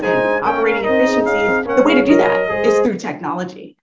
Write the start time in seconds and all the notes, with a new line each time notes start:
0.00 G#3 D#4 C5 G#5
0.42 A#3 C#4 A#4 G5
0.65 F5
0.83 C4 D#4 D#5
1.04 G#4
1.24 C#4 F5
1.46 C4
1.64 A#3 C#4 C#5 F#5
1.83 G#3 F5
2.08 F#3 A#4 D#5
2.48 G#3 G#4 C5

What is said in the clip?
and operating efficiencies. The way to do that is through technology.